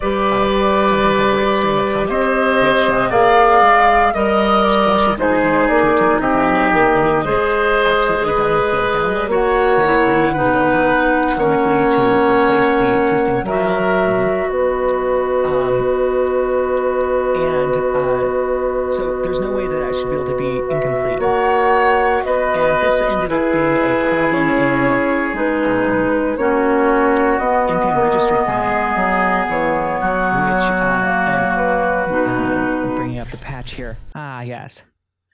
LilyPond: <<
  \new Staff \with { instrumentName = "flute" } { \time 4/4 \tempo 4 = 58 d''2 dis''4 f''4 | dis''8 d''8 c''8 d''8 dis''2~ | dis''4 fis''2.~ | fis''4 e''4 dis''2~ |
dis''1 | e''8 fis''4 dis''4 b'4 cis''8~ | cis''8 b'4 cis''4 dis''4.~ | dis''8 cis''2 b'4. | }
  \new Staff \with { instrumentName = "oboe" } { \time 4/4 b'2 c''4 d''4 | dis''4 gis'4 g'4 c''4 | b'4 cis''4 b'4 cis''4~ | cis''4 ais'4 b'2~ |
b'1~ | b'8 cis''4 b'4 gis'4.~ | gis'4. fis'2 gis'8~ | gis'4 fis'2. | }
  \new Staff \with { instrumentName = "clarinet" } { \time 4/4 g'2. gis'4 | ais'4 dis'2 gis'4~ | gis'4 fis'8 e'8 dis'4 cis'4~ | cis'4 fis'2.~ |
fis'1~ | fis'2~ fis'8 e'4.~ | e'8 dis'4 cis'4 b4.~ | b2 ais4 dis'4 | }
  \new Staff \with { instrumentName = "bassoon" } { \time 4/4 g2 c'4 ais8 gis8 | g4 gis8 ais8 c'8 ais8 gis4~ | gis4 ais4 b4 ais4~ | ais4 fis4 b2~ |
b1~ | b8 ais4 b4 e'4 cis'8~ | cis'8 gis4 ais4 b8 ais8 gis8 | fis8 e8 fis2 b,4 | }
>>